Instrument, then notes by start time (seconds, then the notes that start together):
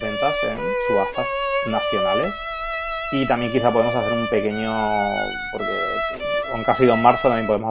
violin
0.00 D5
0.56 B4
1.14 C#5
1.68 D5
2.23 E5
3.36 D5
4.50 F#5
5.58 E5
6.19 D5
6.43 E5